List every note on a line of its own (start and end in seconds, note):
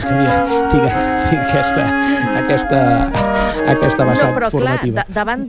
0.00 0.88 C#4
0.00 0.24 C#4
0.00 0.44 G#4
0.00 0.46 F5
0.26 0.48 B3
0.45 0.91 A#3
0.45 0.88 A#4
0.45 1.34 F#5
0.88 1.34 C4
0.88 1.34 D#4
0.88 3.08 G#4
1.34 2.22 C#4
1.34 1.78 F5
1.78 2.44 G#5
2.22 2.66 C4
2.22 2.66 D#4
2.45 2.63 F#5
2.63 3.10 C#4
2.63 3.11 C#4
2.63 3.07 F5
3.10 3.52 G3
3.10 3.54 A#3
3.10 3.54 A#4
3.10 3.56 D#5
3.52 3.96 D#3
3.52 4.43 D#4
3.52 3.79 G#4
3.52 3.97 C#5
3.80 3.98 G4
3.97 4.42 G#3
3.97 4.43 G#4
3.97 4.41 C5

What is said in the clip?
és que a mi tinc, tinc aquesta, aquesta, aquesta vessant no, però clar, formativa. da- davant